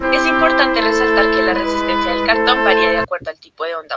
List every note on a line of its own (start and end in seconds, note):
0.00 0.75 C4
0.00 3.05 E4
0.00 0.77 G4
0.00 1.54 C5
0.77 1.51 A3
0.77 1.54 A4
1.51 2.28 G#3
1.51 2.29 B4
1.51 2.31 B4
2.29 3.05 A3
2.29 3.05 A4
2.29 3.05 C5